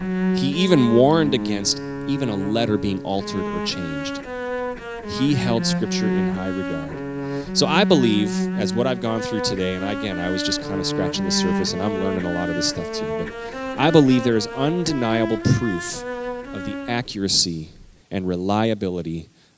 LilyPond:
\new Staff \with { instrumentName = "cello" } { \time 4/4 \tempo 4 = 113 fis4 gis4 gis,4 cis4~ | cis2 gis4 cis'4 | b4 ais8 gis8 fis8 f8 fis4 | cis'4 cis4 fis2~ |
fis4 b4 cis'4 d'4 | d4 g4 a4 d'4 | a4 ais8 c'8 d'8 c'8 ais4 | e'4 f'4 b4 cis'4 | }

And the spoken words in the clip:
He even warned against even a letter being altered or changed. He held Scripture in high regard. So I believe, as what I've gone through today, and again, I was just kind of scratching the surface, and I'm learning a lot of this stuff too, but I believe there is undeniable proof of the accuracy and reliability